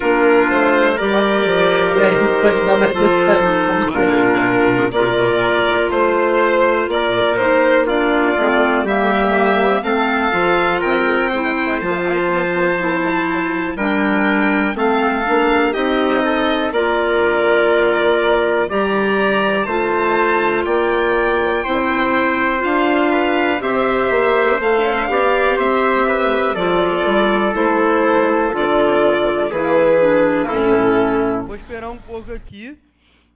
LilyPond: <<
  \new Staff \with { instrumentName = "violin" } { \time 4/4 \tempo 4 = 61 ais'8 c''8 d''4 c''2 | ais'4 d''4 c''4 d''8 c''8 | d''4 e''4 f''4 g''4 | a''2 g''4 f''4 |
dis''4 d''2 ais''4 | a''4 g''2 f''4 | e''4 f''4 e''4 d''4 | c''4 d''4 b'4 a'4 | }
  \new Staff \with { instrumentName = "trumpet" } { \time 4/4 f'4 ais'2 a'4 | f'4 ais'4 c''4 ais'4 | f'4 g'4 a'4 ais'8 c''8~ | c''2 ais'4 a'4 |
g'8 a'8 ais'2 d''4 | c''4 d''4 c''4. b'8 | c''4. d''8 c''8 b'8 a'4~ | a'2 gis'4 e'4 | }
  \new Staff \with { instrumentName = "clarinet" } { \time 4/4 d'4 g'2 f'8 dis'8 | d'4 f'2~ f'8 dis'8 | d'8 c'8 ais4 c'8 f'4 e'8 | f'4 e'4 d'4 c'8 d'8 |
dis'4 f'2 g'4 | f'2 e'4 f'4 | g'4 a'8 g'4. f'4 | e'4 f'4 e'8 d'8 cis'4 | }
  \new Staff \with { instrumentName = "bassoon" } { \time 4/4 ais8 a8 g8 f8 dis4 f4 | ais,4 ais4 a4 ais4~ | ais8 a8 g4 a8 f8 c'4 | f2 g4 a8 ais8 |
c'4 ais2 g4 | a4 ais4 c'4 d'4 | c'8 ais8 a8 b8 c'4 f8 g8 | a4 d4 e4 a,4 | }
>>